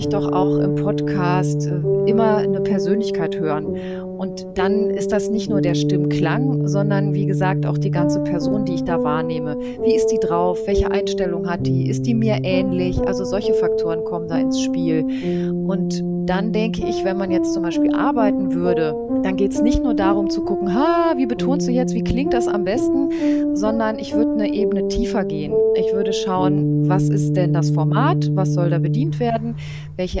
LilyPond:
\new Staff \with { instrumentName = "tuba" } { \time 4/4 \tempo 4 = 66 d2 g2 | fis4 g4 d2~ | d8. d'8 c'8 b4 a4 g16~ | g8. c4 c'8 b8 a4 c'16~ |
c'8. f4.~ f16 f'8 e'8 d'8 | c'8 ais8 c'8 d'8 e'8 f'4 f8~ | f8 f'8 e'8 d'8 cis'8 d'8 g4 | a4 d2. | }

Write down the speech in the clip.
ich doch auch im Podcast äh, immer eine Persönlichkeit hören. Und dann ist das nicht nur der Stimmklang, sondern wie gesagt auch die ganze Person, die ich da wahrnehme. Wie ist die drauf? Welche Einstellung hat die? Ist die mir ähnlich? Also solche Faktoren kommen da ins Spiel. Und dann denke ich, wenn man jetzt zum Beispiel arbeiten würde dann geht es nicht nur darum zu gucken, ha, wie betonst du jetzt, wie klingt das am besten, sondern ich würde eine Ebene tiefer gehen. Ich würde schauen, was ist denn das Format, was soll da bedient werden, welche